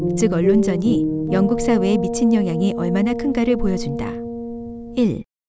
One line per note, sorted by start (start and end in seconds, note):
0.00 0.41 F3
0.41 0.84 G3
0.86 1.28 D#3
1.28 5.08 A#3